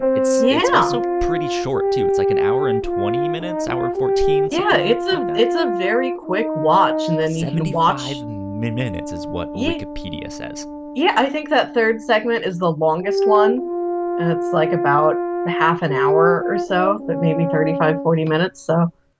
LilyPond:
\new Staff \with { instrumentName = "horn" } { \time 4/4 \tempo 4 = 106 c'4 f'2 g'4~ | g'4 f'4 dis'8 f'8 g'4 | f'2. dis'4~ | dis'4 d'2.~ |
d'1~ | d'2. g'4 | f'1 | g'4 f'8 dis'8 cis'2 | }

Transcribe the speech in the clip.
It's yeah. it's also pretty short too. It's like an hour and twenty minutes, hour fourteen. yeah, it's a like it's a very quick watch, and then you can watch. minutes is what Yeah. Wikipedia says. Yeah, I think that third segment is the longest one, and it's like about half an hour or so, but maybe 35, 40 minutes. So,